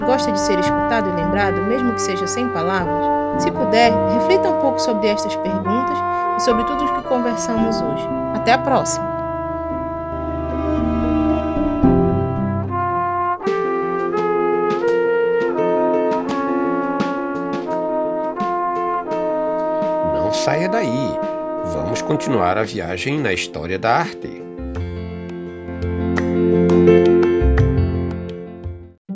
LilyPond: \new Staff \with { instrumentName = "trombone" } { \time 4/4 \tempo 4 = 85 d'2 g'2 | d'4 dis'2. | f'2 e'2~ | e'1~ |
e'2 f'4 g'4 | gis'4 ais'4 dis'4 cis'4~ | cis'4 dis'4 f'4 dis'4~ | dis'1 | }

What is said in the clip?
Gosta de ser escutado e lembrado, mesmo que seja sem palavras? Se puder, reflita um pouco sobre estas perguntas e sobre tudo o que conversamos hoje. Até a próxima! Não saia daí. Vamos continuar a viagem na história da arte.